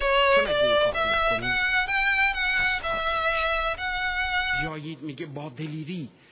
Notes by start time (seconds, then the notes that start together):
0.00 C#5
0.45 D5
0.94 E5
1.41 F#5
1.87 G5
2.33 F#5
2.83 E5
3.77 F#5